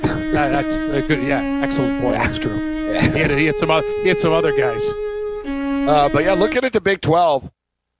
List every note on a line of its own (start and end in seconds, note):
0.00 1.09 D#4
1.09 2.18 C#4
2.20 3.29 D#4
3.29 5.44 G#4
5.44 5.99 C#4
6.01 6.56 D#4